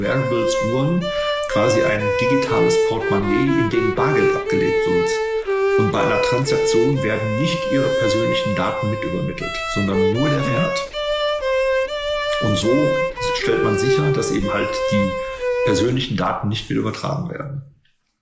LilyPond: \new Staff \with { instrumentName = "violin" } { \time 4/4 \tempo 4 = 121 c''2 d''4 c''4 | b'4 a'4 g'8 f'8 e'8 fis'8 | g'4 a'2 g'4 | b'4 a'4 c''2~ |
c''2. e''4 | a'8 d''8 cis''4 d''4 c''4 | d''4. c''4 b'8 g'4~ | g'4 c''2 b'4 | }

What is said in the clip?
Wearables, Uhren, quasi ein digitales Portemonnaie, in dem Bargeld abgelegt wird. Und bei einer Transaktion werden nicht Ihre persönlichen Daten mit übermittelt, sondern nur der mhm. Wert. Und so stellt man sicher, dass eben halt die persönlichen Daten nicht mit übertragen werden.